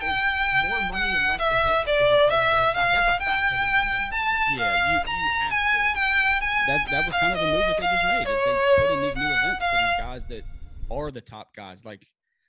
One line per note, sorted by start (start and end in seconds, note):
0.00 0.92 G5
0.92 1.38 F#5
1.38 1.84 E5
1.86 2.30 D5
2.30 2.74 E5
2.74 3.19 F5
3.19 4.11 G5
4.11 4.57 A5
4.58 5.03 F5
5.06 5.50 A#5
5.50 5.94 G#5
5.94 6.40 G5
6.40 6.86 G#5
6.87 7.10 G5
7.11 7.34 F5
7.34 7.80 D#5
7.81 8.25 F5
8.25 9.15 C#5
9.15 9.60 F#5
9.60 10.06 F5